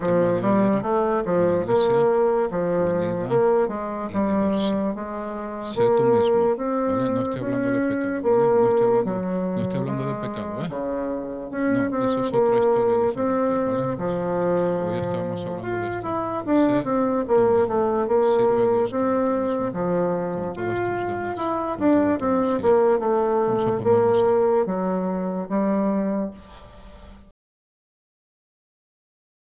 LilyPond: \new Staff \with { instrumentName = "bassoon" } { \time 4/4 \tempo 4 = 73 f8 g8 a8 f8 ais4 f4 | ais8 gis8 g4 gis4 ais4 | c'4 cis'4 ais4 fis4 | gis4 cis4 cis'8 c'8 ais4 |
c'4 f2 f'8 e'8 | d'8 c'8 ais8 a8 ais4 c'4 | f4 f'4 e'8 d'8 c'8 ais8 | a4 ais4 fis4 g4 | }